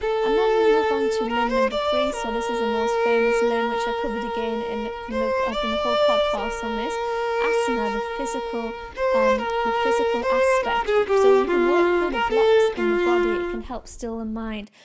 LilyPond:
\new Staff \with { instrumentName = "violin" } { \time 4/4 \tempo 4 = 141 a'2. ais'8 c''8 | d''4 ais'2.~ | ais'1 | c''4 d''2 ais'4~ |
ais'1~ | ais'4 c''4 ais'2 | c''4 ais'8 gis'8 g'4 f'4~ | f'8 ais'8 a'4 f'2 | }